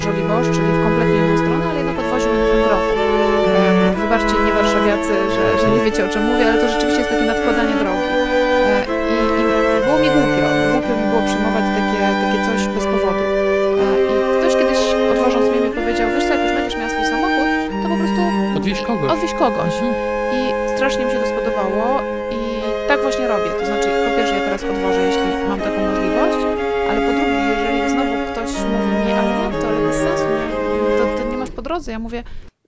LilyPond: <<
  \new Staff \with { instrumentName = "violin" } { \time 4/4 \tempo 4 = 61 b'2 cis''4 d''4 | e''4 cis''4 fis''2 | g''4 e''4 fis''4 g''4~ | g''4 d''4 dis''2 |
f''4 g''4 ais''4 gis''4~ | gis''2. dis''4 | f''4 fis''4 dis''4 f''4~ | f''4 dis''4 cis''4 c''4 | }
  \new Staff \with { instrumentName = "violin" } { \time 4/4 gis'2 a'2 | b'4 a'2. | b'4 c''2 b'4~ | b'2 c''2 |
ais'2. c''4~ | c''1 | cis''4 ais'4 gis'2~ | gis'4 ais'4 gis'8 g'8 gis'4 | }
  \new Staff \with { instrumentName = "viola" } { \time 4/4 e'2. fis'4 | e'2 d'2~ | d'4 e'4 d'2~ | d'4 g'2 gis'4 |
f'4 dis'2.~ | dis'2. gis'4~ | gis'4 cis'4 dis'4 cis'4~ | cis'4. ais8 dis'2 | }
  \new Staff \with { instrumentName = "cello" } { \time 4/4 e2 a4 gis8 fis8 | gis4 a4 d'4. cis'8 | b4 a4 d4 g4~ | g2 c'2 |
d'4 dis'4 g4 gis4~ | gis1 | cis'4 ais4 c'4 cis'4~ | cis'4 g4 dis4 gis4 | }
>>